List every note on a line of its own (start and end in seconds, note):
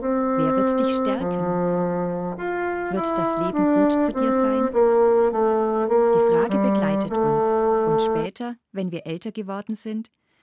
0.00 1.18 C4
1.19 2.36 F3
2.36 2.95 F4
2.95 3.52 E4
3.52 4.11 D4
4.13 4.72 C4
4.73 5.32 A#3
5.32 5.88 A3
5.88 6.47 A#3
6.48 7.06 G3
7.09 8.26 A3